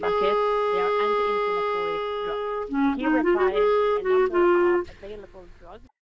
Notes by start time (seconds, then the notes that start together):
0.00 G#4
2.68 C#4
3.00 D#4
3.23 F4
3.36 F#4
3.51 G#4
4.01 F#4
4.30 F4